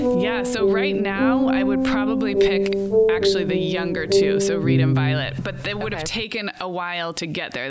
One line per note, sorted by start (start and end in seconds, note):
0.00 0.58 B3
0.58 1.15 G3
1.17 2.33 C4
2.33 2.90 G3
2.90 3.19 A3
3.20 3.46 G3
3.46 4.04 F#3
4.09 4.63 G3
4.63 5.20 C3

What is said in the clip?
Yeah. So right now, I would probably pick actually the younger two, so Reed and Violet. But it would have taken a while to get there.